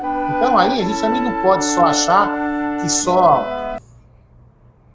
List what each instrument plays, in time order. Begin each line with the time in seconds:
0.00 bassoon B3, clarinet D4, oboe B4, flute G5
0.76 bassoon C#4, clarinet E4, oboe A4, flute A5
1.51 bassoon D4, clarinet D4, flute F#5
3.02 bassoon G#3, oboe B4, flute E5
3.43 clarinet B3